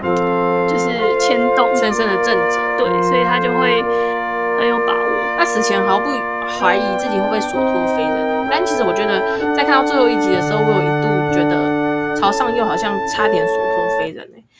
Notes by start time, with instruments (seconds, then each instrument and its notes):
0.00 tuba F3, trombone C4, horn A4, trumpet F5
0.95 tuba A3, trombone F4, horn C5
1.89 tuba A#3, horn A#4, trumpet D5
2.83 tuba F3, trumpet C5
3.30 horn A4
3.77 tuba A#3, horn A#4, trumpet D5
6.58 tuba B3, horn D5, trumpet G5
7.04 trombone D4
7.53 tuba C4, trombone D#4, horn C5
7.98 horn A#4
8.44 tuba C#4, trombone E4, horn A4
9.38 tuba D4, trombone D4, trumpet F#5
10.33 tuba D3
11.27 tuba D4
12.21 tuba C#4, trombone E4, trumpet A5
13.15 tuba A3, horn C#5